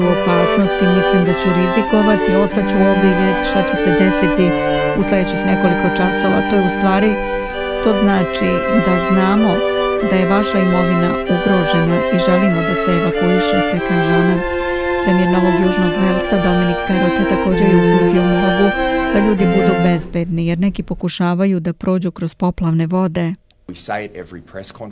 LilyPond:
<<
  \new Staff \with { instrumentName = "violin" } { \time 4/4 \tempo 4 = 96 d''4 g''4 a''2 | g''2. fis''4 | g''1~ | g''4 e''2 d''4 |
e''2 g''4 e''4~ | e''4 f''4 g''4 a''4~ | a''2 g''2 | a''4 g''2 f''4 | }
  \new Staff \with { instrumentName = "violin" } { \time 4/4 b'4 d''4 e''4 d''8 a'8 | b'2 a'8 b'8 c''4 | ais'2. b'4 | d''4 c''2 d''4 |
c''2 d''4 c''4 | e''4 d''4 c''2~ | c''4 d''2 c''8 ais'8 | a'4 d''4 c''8 ais'8 a'4 | }
  \new Staff \with { instrumentName = "viola" } { \time 4/4 g'2. fis'4 | d'1~ | d'1 | g'1~ |
g'1 | a'2 g'4 f'4~ | f'2. e'4 | f'2 e'4 c'4 | }
  \new Staff \with { instrumentName = "cello" } { \time 4/4 g8 a8 b4 c'4 d'4 | g4 b8 c'8 d'4 d4 | g1 | b4 c'2 b4 |
c'2 b4 c'4 | cis'4 d'4 e'4 f'4~ | f'8 e'8 d'8 c'8 ais4 c'4 | f4 ais4 c'4 f4 | }
>>